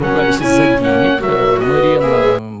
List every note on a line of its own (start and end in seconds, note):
0.00 0.40 F#3
0.00 0.40 C#4
0.00 0.40 A#4
0.00 0.39 F#5
0.39 0.82 C#4
0.39 0.78 E4
0.39 1.21 C#5
0.39 0.79 G#5
0.78 1.20 A#3
0.78 1.18 C#4
0.78 1.22 F#5
1.19 1.60 F#3
1.19 1.99 F#4
1.19 1.62 A#4
1.19 1.59 E5
1.59 2.02 B3
1.59 2.39 B4
1.59 1.99 D#5
1.99 2.22 A#3
1.99 2.39 G#4
1.99 2.39 E5
2.22 2.39 G#3